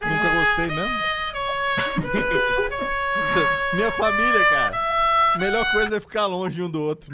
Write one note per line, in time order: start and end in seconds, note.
0.01 0.68 G#4
0.68 1.33 D#5
1.33 2.00 C#5
2.03 2.70 B4
2.70 4.03 C#5
4.03 4.71 D5
4.72 5.38 E5
5.38 5.89 F#5